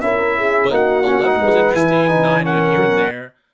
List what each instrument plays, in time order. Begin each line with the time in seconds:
0.00 tuba C#4, trombone E4, horn A#4, trumpet E5
0.38 horn G#4
0.69 tuba A#3, trombone D#4, horn F#4, trumpet F#5
1.06 trombone C#4
1.24 trombone D#4
1.40 tuba G#3, horn B4
1.73 tuba E3, trombone E4, trumpet G#5
2.07 trombone D#4
2.42 trombone C#4, horn A#4, trumpet F#5
2.76 tuba F#3